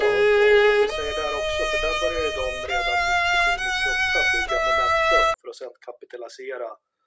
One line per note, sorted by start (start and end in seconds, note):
0.00 0.89 G#4
0.89 2.68 D#5
2.68 3.57 F5
3.57 4.47 F#5
4.48 5.34 E5